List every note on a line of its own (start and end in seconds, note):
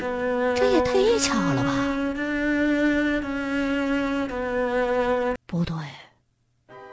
0.00 1.07 B3
1.09 2.15 C#4
2.15 3.22 D4
3.22 4.29 C#4
4.29 5.36 B3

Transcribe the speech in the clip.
这也忒巧了吧？不对，